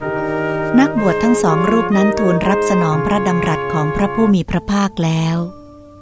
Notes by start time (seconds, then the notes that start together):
0.00 D#3 D#4 G4 A#4
0.96 G#3 G#4 C5
1.46 G3 F4 C#5
1.69 F3
1.90 G3 D#4 A#4 D#5
2.16 C#5
2.41 G#3 G#4 C5
2.89 C#3 F4 C#5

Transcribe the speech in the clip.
นักบวชทั้งสองรูปนั้นทูลรับสนองพระดำรัสของพระผู้มีพระภาคแล้ว